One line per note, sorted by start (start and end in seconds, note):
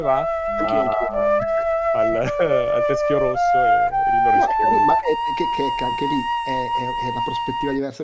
0.00 1.11 E5
1.12 1.39 D5
1.39 2.22 E5
2.23 3.33 D5
3.33 3.89 F5
3.91 4.46 G5
4.46 5.02 A5
5.02 7.79 A#5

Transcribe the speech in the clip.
va? A- al, al teschio rosso e, e lui non No, risponde. carino, ma è, che, che- che anche lì è, è- è la prospettiva diversa